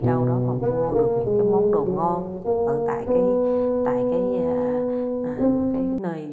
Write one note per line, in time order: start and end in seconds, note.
0.01 0.61 B2
0.61 0.92 B3
0.94 1.25 A#3
1.25 1.84 G#3
1.84 2.44 F#3
2.44 3.06 A#3
3.06 5.36 B3
5.39 5.98 C4